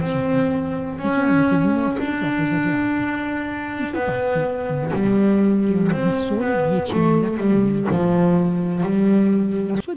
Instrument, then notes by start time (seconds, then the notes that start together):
double bass
0.00 C4
0.98 C#4
1.98 D4
3.93 B3
4.93 G3
5.92 C4
6.40 B3
6.92 A3
7.37 G3
7.90 F3
8.83 G3